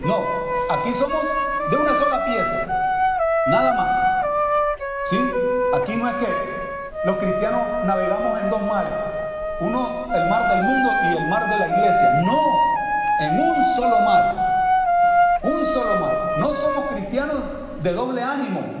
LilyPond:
\new Staff \with { instrumentName = "flute" } { \time 4/4 \tempo 4 = 113 b'2 cis''4 d''4 | e''4 fis''4 e''4 fis''4 | d''4 cis''4 b'4 cis''4~ | cis''4 dis''2.~ |
dis''2. f''4 | g''4 gis''4 f''4 ais''4 | gis''4 fis''4 f''4 fis''4 | f''4 dis''2 cis''4 | }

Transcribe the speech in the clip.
No. Aquí somos de una sola pieza. Nada más. ¿Sí? Aquí no es que los cristianos navegamos en dos mares. Uno, el mar del mundo y el mar de la iglesia. No. En un solo mar. Un solo mar. No somos cristianos de doble ánimo,